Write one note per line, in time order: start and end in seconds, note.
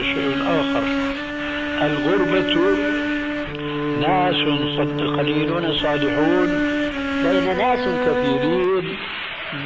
0.00 1.15 C#4
1.15 3.46 D4
3.47 5.78 D3
5.79 6.92 D4
6.92 7.50 C#4
7.52 8.64 B3